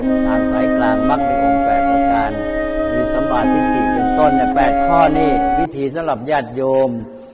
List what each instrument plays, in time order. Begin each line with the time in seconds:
0.00 tuba C4, viola D#4, flute G#4 D#5
1.13 tuba C#4, viola C#4, flute F5
2.28 viola D#4, flute D#5
3.41 tuba C4, flute G#5
3.96 flute F#5
4.53 tuba C#4, viola C#4, flute F5
5.12 flute F#5